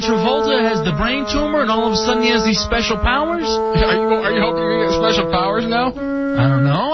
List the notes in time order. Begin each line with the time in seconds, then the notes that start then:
0.00 A3
0.88 G#3
1.67 A3
2.54 G#3
3.40 A3
4.23 E3
5.94 C#4